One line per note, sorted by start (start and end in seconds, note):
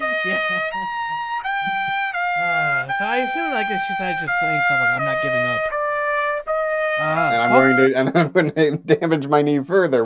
0.00 0.71 D#5
0.71 1.43 A#5
1.43 2.13 G5
2.13 2.84 F5
2.87 4.27 G5
4.27 4.98 F5
4.98 5.69 D#5
5.70 6.42 D5
6.46 7.15 D#5
7.15 7.87 F5